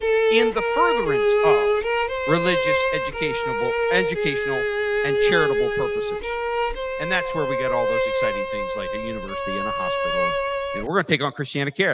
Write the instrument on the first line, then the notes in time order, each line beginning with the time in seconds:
violin
0.00 A4
0.55 A#4
1.06 G#4
1.82 A#4
2.08 C5
3.12 A#4
4.14 G#4
6.22 A#4
6.74 C5
9.28 C#5